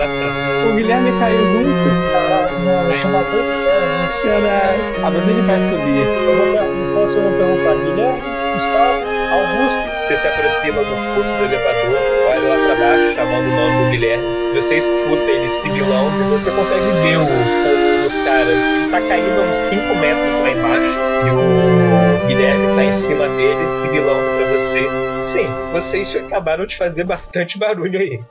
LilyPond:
<<
  \new Staff \with { instrumentName = "violin" } { \time 4/4 \tempo 4 = 73 f''4 cis''4 dis''4 f''4~ | f''2 dis''2 | cis''2 f''4 gis''4 | g''4 f''2 g''4 |
a''4 ais''2. | dis''4 f''4 g''4 f''4~ | f''4 e''4 d''2 | e''1 | }
  \new Staff \with { instrumentName = "violin" } { \time 4/4 cis''4 ais'4 c''4 cis''4~ | cis''2. c''4 | gis'2 cis''4 dis''4~ | dis''2 d''8 c''8 ais'4 |
c''4 d''2. | c''4 ais'8 gis'8 g'4 c''4 | d''4. c''4. b'4 | c''1 | }
  \new Staff \with { instrumentName = "viola" } { \time 4/4 gis'4 fis'2 gis'4~ | gis'4 ais'2 gis'8 fis'8 | f'2 gis'2 | ais'4 c''4 ais'8 gis'8 g'8 f'8 |
dis'4 f'2 g'4~ | g'4 f'4 dis'2 | d'4 e'8 g'8 a'4 g'4~ | g'1 | }
  \new Staff \with { instrumentName = "cello" } { \time 4/4 cis4 fis4 f8 dis8 cis4 | cis'8 c'8 ais8 gis8 fis4 gis4 | cis2 cis'4 c'4 | ais4 gis4 ais4 dis'8 d'8 |
c'4 ais2 g4 | c'4 d'4 dis'4 a4 | b4 c'4 f4 g4 | c1 | }
>>